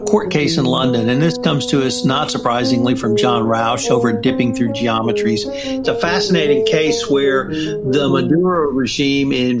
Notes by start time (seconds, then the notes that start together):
0.00 G#3
0.24 F#3
0.41 E3
0.80 B3
2.60 C4
3.03 G#3
3.43 C#4
3.83 A#3
4.25 C4
4.65 C#4
5.02 G#3
5.44 C#4
5.63 C4
5.84 A#3
6.04 G#3
6.25 G3
6.44 A3
6.85 A#3
7.05 G#3
7.23 G3
7.47 D#3
7.65 G#3
7.84 G3
8.05 F3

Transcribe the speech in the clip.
court case in London. And this comes to us, not surprisingly, from John Roush over Dipping Through Geometries. It's a fascinating case where the Maduro regime in